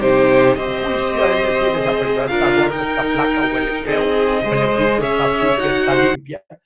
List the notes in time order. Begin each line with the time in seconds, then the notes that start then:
0.00 C3 D#4 G4 C5
0.55 C4 G4 C5 D#5
1.73 G#4
2.26 D4 F4 A#4 F5
2.70 D#4 G5
3.85 C4 G#4 D#5
4.43 G#3 G#4 C5
5.00 C#4 C#5 E5
5.56 D#4 F#4 F#5
5.87 C5